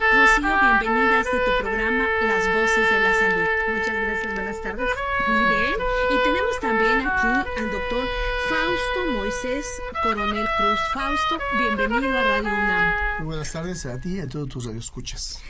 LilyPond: \new Staff \with { instrumentName = "oboe" } { \time 4/4 \tempo 4 = 145 a'4 g'4 a'4 b'4 | a'1~ | a'2.~ a'8 b'8 | cis''2 b'2 |
a'4 fis'4 b'2~ | b'1 | e''8 dis''8 e''4. dis''4 cis''8~ | cis''8 c''16 ais'16 c''4 gis'2 | }